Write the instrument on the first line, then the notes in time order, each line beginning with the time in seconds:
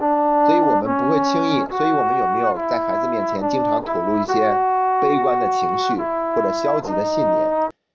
trombone
0.00 D4
0.83 C#4
1.69 F#4
2.55 E4
3.39 D4
3.86 E4
4.27 F#4
5.98 E4
6.87 D#4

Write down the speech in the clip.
所以我们不会轻易，所以我们有没有在孩子面前经常吐露一些悲观的情绪或者消极的信念？